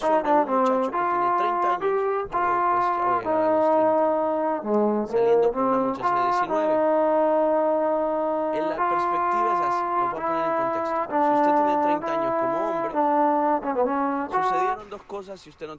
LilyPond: \new Staff \with { instrumentName = "trombone" } { \time 4/4 \tempo 4 = 130 dis'8 d'8 c'4 f'2 | g'4 f'2 dis'4~ | dis'2 gis4 ais4 | c'4 f'4 dis'2~ |
dis'2. f'4~ | f'2 e'2 | d'2 e'2 | d'4. cis'16 b16 cis'4 fis'4 | }